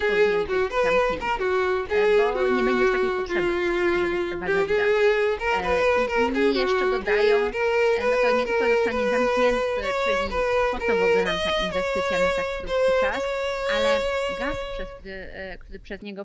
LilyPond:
\new Staff \with { instrumentName = "violin" } { \time 4/4 \tempo 4 = 128 gis'4 fis'8 b'4 ais'8 fis'4 | gis'4 fis'2 f'4~ | f'4. g'8 gis'4. ais'8 | b'4 ais'8 gis'8 fis'4 gis'4 |
ais'4 b'4 ais'4 b'4~ | b'4 cis''4 b'4 ais'4 | dis''4 cis''2 c''4 | cis''1 | }